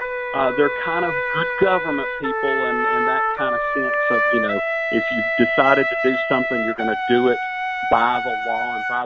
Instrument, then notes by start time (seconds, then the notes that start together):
trumpet
0.00 B4
2.23 A4
3.37 D5
4.48 E5
6.78 F#5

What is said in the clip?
uh, they're kind of good government people and and that kind of sense of you know if you've decided to do something you're going to do it by the law and by